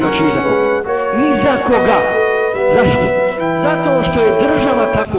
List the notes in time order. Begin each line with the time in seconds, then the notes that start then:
0.00 F#3 C#4 A#4 F#5
0.41 G#3 B4
0.84 A#3 F#4 C#5
1.68 B3 B4 D#5
2.11 A3
2.54 G3 B3 E5
2.98 F#3
3.37 E3 E4 G5
4.21 A3 C#5